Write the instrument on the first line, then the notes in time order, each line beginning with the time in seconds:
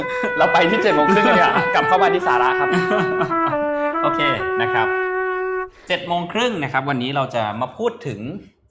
trumpet
0.00 B4
0.89 A4
1.54 B4
1.75 A4
1.96 G4
2.21 F#4
3.29 E4
3.50 D4
3.93 E4
4.39 F#4